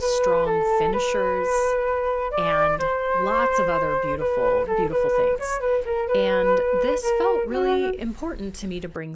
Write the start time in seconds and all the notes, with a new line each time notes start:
0.00 B4
0.46 A4
0.92 B4
2.31 D5
2.78 C5
4.19 B4
4.67 A4
4.91 B4
5.39 C#5
5.60 B4
5.85 A#4
6.08 B4
7.02 A#4
7.49 F#4